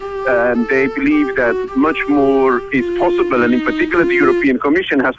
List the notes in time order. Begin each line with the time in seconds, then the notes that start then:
0.00 G4
0.54 A4
1.10 G4
1.41 F#4
1.67 G4
2.77 F4
3.35 D#4
3.90 F4